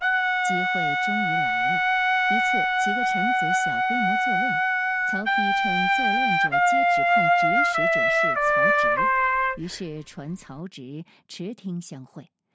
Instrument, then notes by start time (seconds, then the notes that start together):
trumpet
0.00 F#5
5.25 G5
6.51 F5
7.73 E5
8.35 D5
8.96 C5